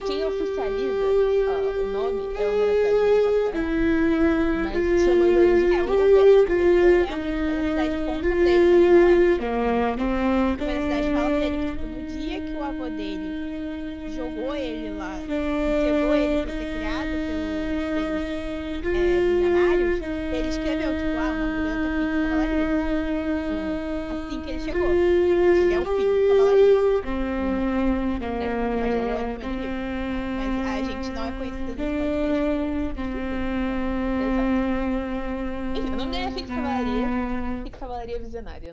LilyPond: \new Staff \with { instrumentName = "viola" } { \time 4/4 \tempo 4 = 51 g'2 gis'4 e'4 | f'4 g'8 f'8 dis'4 f'4 | ais8 c'8 d'4 dis'2~ | dis'4 d'4 dis'2 |
f'4 dis'2.~ | dis'4 f'4 g'4 c'4 | ais4 c'2 d'4 | c'2. b4 | }